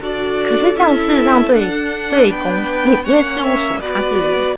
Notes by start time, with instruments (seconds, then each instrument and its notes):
0.00 cello D4, viola F#4, violin A4 D5
0.73 cello C#4, viola E4, violin E5
1.52 cello D4, viola D4, violin F#5
2.28 cello B3, violin B4 G5
3.03 cello A#3, viola C#4, violin C#5 F#5
3.43 violin E5
3.79 cello B3, viola F#4, violin B4 D5